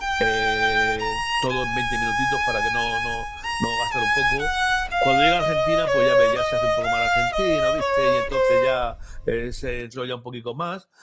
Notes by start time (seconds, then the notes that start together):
0.00 G5
0.99 A#5
1.49 G#5
3.43 A#5
3.91 G#5
4.39 F#5
4.90 F5
5.39 D#5
5.87 C#5
6.35 D#5
6.83 F5
7.32 D#5
7.79 C#5
8.31 C5